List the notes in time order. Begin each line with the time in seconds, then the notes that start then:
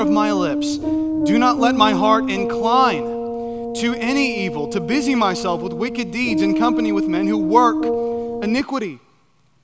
0.00 D4
0.82 D#4
1.20 D4
1.55 C4
2.33 A#3
6.26 D#4
7.80 A#3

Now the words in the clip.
of my lips. Do not let my heart incline to any evil, to busy myself with wicked deeds in company with men who work iniquity.